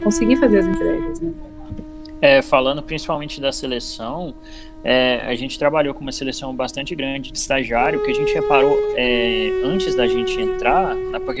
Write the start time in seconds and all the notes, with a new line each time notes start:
0.00 E4
1.17 D#4
7.77 G#4
9.01 F#4